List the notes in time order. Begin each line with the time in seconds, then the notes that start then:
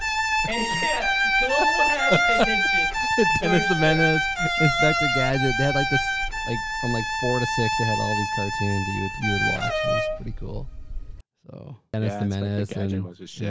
0.00 A5
0.51 A#5
1.01 G5
1.49 A5
1.97 F5
2.43 G5
2.94 A5
3.42 G5
4.35 F5
5.32 G5
6.31 A5
9.21 G5
9.60 F5
9.69 D#5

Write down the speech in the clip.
and yeah, Global had my attention. Dennis the sure. Menace, Inspector Gadget. They had like this, like from like four to six. They had all these cartoons that you would you would watch. It was pretty cool. So Dennis Yeah, the Inspector Menace Gadget and, was and shit.